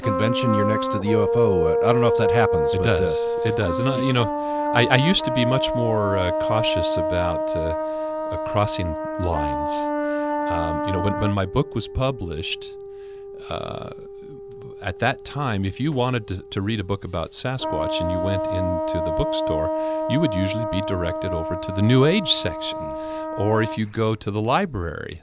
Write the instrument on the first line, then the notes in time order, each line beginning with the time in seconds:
trombone
0.00 C4
1.03 A#3
3.64 C4
4.14 D4
5.17 D#4
9.32 D4
11.35 G4
17.60 D#4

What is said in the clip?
convention, you're next to the UFO. Uh, I don't know if that happens. It but, uh, does. Uh, it does. And I, you know, I, I used to be much more uh, cautious about uh, of crossing lines. Um, you know, when when my book was published uh, at that time, if you wanted to, to, read a book about Sasquatch and you went into the bookstore, you would usually be directed over to the New Age section. Mm. Or if you go to the library,